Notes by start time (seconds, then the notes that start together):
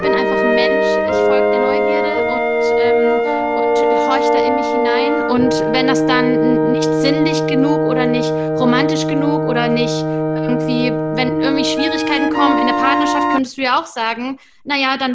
0.00 G3 D#4 A#4 D#5
1.05 G#3 C5 F5
2.13 A#3 A#4
3.23 D4
5.35 D#3 D#4 G5
11.27 D#4
11.76 G#5
12.32 D4 F4 A#5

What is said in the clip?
bin einfach ein Mensch, ich folge der Neugierde und ähm, und horcht da in mich hinein. Und wenn das dann nicht sinnlich genug oder nicht romantisch genug oder nicht irgendwie, wenn irgendwie Schwierigkeiten kommen in der Partnerschaft, könntest du ja auch sagen, naja, dann